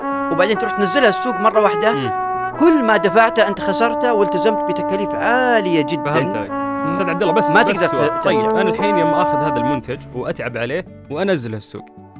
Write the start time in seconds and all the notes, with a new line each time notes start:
0.00 C#4
0.54 F#4
1.53 G#4
2.02 F#4
2.55 E4
3.56 D4
6.48 C#4
7.22 D4
7.75 E4
8.27 A3
8.80 D4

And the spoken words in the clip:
وبعدين تروح تنزلها السوق مرة واحدة كل ما دفعته أنت خسرته والتزمت بتكاليف عالية جدا. فهمت عليك. أستاذ عبد الله بس ما تقدر ترجع. طيب أنا الحين يوم آخذ هذا المنتج وأتعب عليه وأنزله السوق